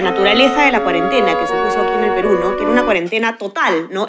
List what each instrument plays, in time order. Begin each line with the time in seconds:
0.00 bassoon C4, clarinet A4, oboe D#5, flute F#5
0.72 bassoon C#4, clarinet G#4, oboe C#5, flute F5
1.11 bassoon B3
1.47 bassoon A#3, clarinet F#4, flute F#5
2.21 bassoon B3, flute D5
2.57 bassoon D4, oboe B4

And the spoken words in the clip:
naturaleza de la cuarentena que se puso aquí en el Perú, ¿no? Que era una cuarentena total, ¿no?